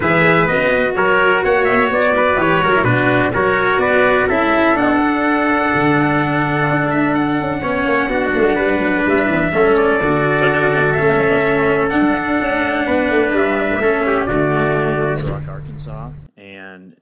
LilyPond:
<<
  \new Staff \with { instrumentName = "trumpet" } { \time 4/4 \tempo 4 = 126 e''4 dis''4 cis''4 fis''8 e''8 | d''4 cis''4 b'4 cis''4 | d''4 e''4 fis''2~ | fis''2~ fis''8 e''8 fis''4~ |
fis''2. e''4~ | e''8 d''2~ d''8 e''4~ | e''4 fis''2. | e''2 d''2 | }
  \new Staff \with { instrumentName = "trumpet" } { \time 4/4 b'2 ais'4 cis''4~ | cis''8 b'4 ais'8 fis'4 ais'4 | b'4 a'2.~ | a'1 |
cis''4 fis'4 b'2 | a'1~ | a'2. b'4~ | b'4 a'8 g'8 fis'2 | }
  \new Staff \with { instrumentName = "cello" } { \time 4/4 gis'4 fis'2.~ | fis'4 g'8 fis'16 e'16 d'4 fis'4~ | fis'4 e'4 d'2~ | d'1 |
cis'4 d'2. | cis'4 fis'2 cis'4~ | cis'4 d'2.~ | d'4 cis'4 a2 | }
  \new Staff \with { instrumentName = "tuba" } { \time 4/4 e4 b4 fis4 ais4 | b4 e8 fis8 b,4 fis4 | b4 cis'4 d'2 | d2 d'4. cis'8 |
b8 ais8 b8 a8 g8 fis8 g8 e8 | a4 d2 a4~ | a4 d'4 cis'4 b8 a8 | g4 a4 d2 | }
>>